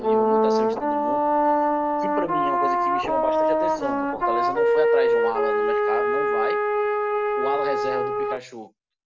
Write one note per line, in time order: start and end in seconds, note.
0.00 0.76 A3
0.77 2.28 D4
2.28 3.03 F4
3.06 3.79 D#4
3.79 4.17 C#4
4.20 4.55 F4
4.55 5.31 A#4
5.34 8.37 G#4